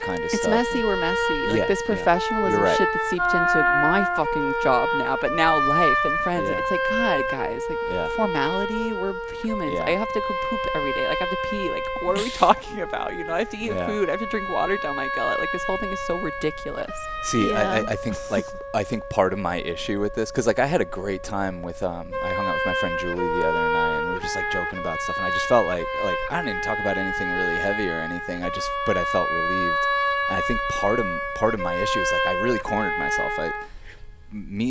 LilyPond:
\new Staff \with { instrumentName = "oboe" } { \time 4/4 \tempo 4 = 57 ais'2 a'4 f'4 | ais'4 d''4 c''4 ais'4~ | ais'4 c''2. | gis'4 cis''2. |
dis''4 cis''2.~ | cis''4 c''4 ais'4 gis'8 cis''8~ | cis''8 c''8 gis'2 cis''4~ | cis''2 c''4 gis'4 | }